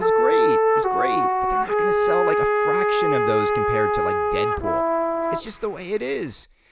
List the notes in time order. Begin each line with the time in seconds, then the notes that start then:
0.00 A4
0.83 F#4
1.67 G#4
4.59 E4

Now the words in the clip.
it's great. It's great. But they're not going to sell like a fraction of those compared to like Deadpool. It's just the way it is.